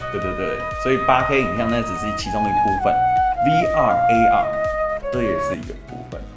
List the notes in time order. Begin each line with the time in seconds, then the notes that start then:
0.00 D#5
2.23 G#5
2.79 F#5
3.35 F5
3.61 D#5
3.88 F5
4.42 D#5
5.02 C#5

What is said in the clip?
对对对，所以八 K 影像那只是其中一部分，VR、AR 这也是一个部分。